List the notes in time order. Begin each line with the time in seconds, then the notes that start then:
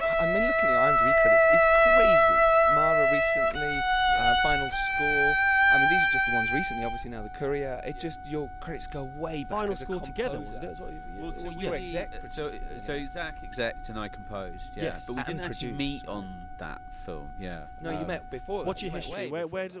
0.00 E5
3.54 F#5
4.71 G5
7.04 F#5